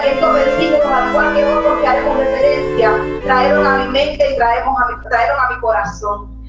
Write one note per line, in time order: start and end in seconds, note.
0.00 0.80 A3
0.00 0.43 C4
0.00 0.80 C5
0.00 0.80 F5
0.43 0.83 D4
0.80 1.60 G#3
0.80 2.39 E4
0.80 2.42 B4
0.80 1.20 E5
1.22 1.62 D5
1.60 2.40 A3
1.60 3.20 C5
2.39 3.21 D3
2.39 3.19 F#4
2.39 3.21 A4
3.20 4.04 G3
3.20 4.02 D4
3.20 4.01 G4
3.20 4.00 B4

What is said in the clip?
Que estos versículos, al igual que otros que haremos referencia, trajeron a mi mente y traemos a mi, trajeron a mi corazón.